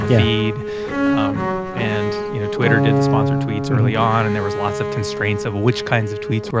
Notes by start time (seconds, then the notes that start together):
0.00 G#3
0.90 C#4
1.35 F#3
1.79 G#3
2.63 C#3
3.97 G#3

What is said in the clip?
the yeah. feed. Um, and you know Twitter did the sponsored tweets mm-hmm. early on, and there was lots of constraints of which kinds of tweets were